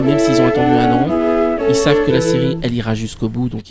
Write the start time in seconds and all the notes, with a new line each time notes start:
0.00 C#4 E4 A4 E5
0.54 D4 F#5
0.80 C#4
1.05 B3 E4 G#4 E5
1.57 A3 C#4 A4 C#5
1.84 D4
2.08 E3 E4 B4